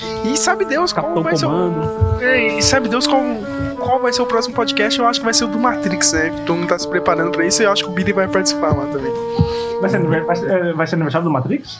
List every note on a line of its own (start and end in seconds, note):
0.00 0.75 A3
0.75 1.46 G#3
1.46 2.21 A3
2.23 2.97 D3
2.97 3.35 D4
3.40 3.75 C#4
3.75 4.50 B3
4.50 5.25 C#4
5.28 6.76 D4
6.76 8.23 D3
8.23 8.98 D4
9.01 10.51 A#3